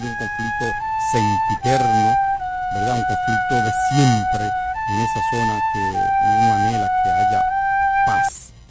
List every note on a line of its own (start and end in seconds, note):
0.00 0.79 G#5
0.79 1.58 A5
1.60 2.37 G5
2.37 4.73 F#5
4.73 5.92 A5
5.92 6.71 G5
6.71 7.50 F#5
7.50 8.29 G5